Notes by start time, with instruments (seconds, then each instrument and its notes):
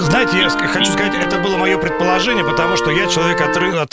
0.00 bassoon A#3, clarinet D4, oboe F4, flute A#4
0.37 bassoon G#3
0.74 bassoon G3, oboe G4
1.14 bassoon F3
1.50 bassoon D#3, clarinet D#4
1.88 oboe A4, flute C5
2.25 bassoon A#2, clarinet F4, oboe A#4, flute D5
2.97 bassoon F3, oboe A4, flute C5
3.39 clarinet D#4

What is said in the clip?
Знаете, я хочу сказать, это было мое предположение, потому что я человек от, ры- от